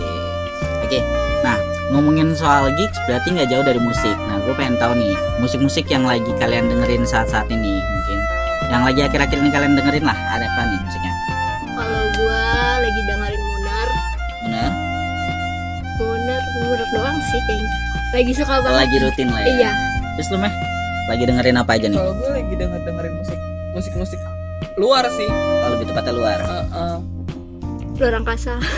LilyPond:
\new Staff \with { instrumentName = "violin" } { \time 4/4 \tempo 4 = 72 d''2. e''8 f''16 g''16 | f''8 e''8 d''2 c''4~ | c''4 e''2 f''4 | g''4 a''4 g''2 |
a''4 f''2 g''4~ | g''2 gis''4 g''4 | f''2 dis''2~ | dis''2 d''4 dis''4 | }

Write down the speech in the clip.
Okay. oke. Okay. nah ngomongin soal gigs berarti nggak jauh dari musik. Nah gue pengen tahu nih musik-musik yang lagi kalian dengerin saat-saat ini mungkin. Yang lagi akhir-akhir ini kalian dengerin lah ada apa nih musiknya? Kalau gue lagi dengerin Munar. Munar? Munar Munar doang sih kayaknya. Lagi suka banget. Lagi rutin lah ya? Iya. Terus lu meh? Lagi dengerin apa aja nih? Kalau gue lagi denger dengerin musik musik musik luar sih oh, lebih tepatnya luar uh, uh. luar angkasa